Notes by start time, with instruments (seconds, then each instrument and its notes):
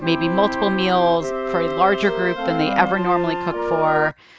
0.00 bassoon C3, clarinet E4, oboe G4, flute C5
1.18 bassoon C4, clarinet G4, oboe C5, flute E5
2.05 bassoon A#3
2.35 bassoon A3, clarinet C4, flute F5
2.63 bassoon G3
2.93 bassoon F3, clarinet F4, flute A5
3.52 bassoon A#3, oboe A#4, flute D5